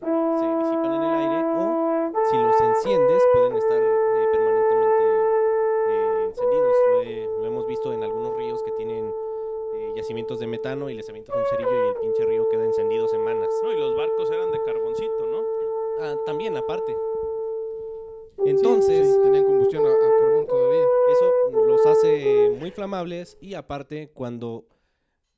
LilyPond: \new Staff \with { instrumentName = "horn" } { \time 4/4 \tempo 4 = 85 e'2. a'4 | b'4 a'2.~ | a'4 b'4 a'2~ | a'1 |
cis''8 b'8 a'2.~ | a'1~ | a'2 g'2 | a'4 b'4. a'4 gis'8 | }